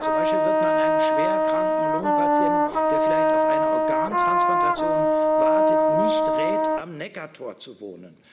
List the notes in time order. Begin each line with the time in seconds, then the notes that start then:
0.00 D#4
2.02 D4
2.73 D#4
4.11 F4
4.77 D#4